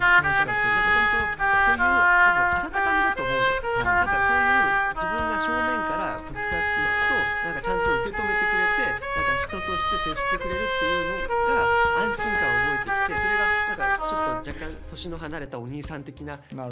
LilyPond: \new Staff \with { instrumentName = "oboe" } { \time 4/4 \tempo 4 = 133 f'8 g'8 gis'2 g'4 | f'2 g'4 c''4 | ais'8 f'8 g'2 dis'4~ | dis'2 gis'2~ |
gis'4 ais'4 gis'2 | cis''4 dis''4. cis''8 c''4~ | c''4 ais'2 gis'4~ | gis'8 g'8 gis'4. g'8 dis'4 | }